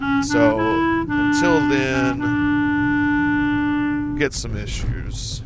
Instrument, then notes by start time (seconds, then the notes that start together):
clarinet
0.00 C#4
0.27 D4
0.55 E4
1.06 D4
1.88 C#4
2.17 D4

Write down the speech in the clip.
So, until then get some issues.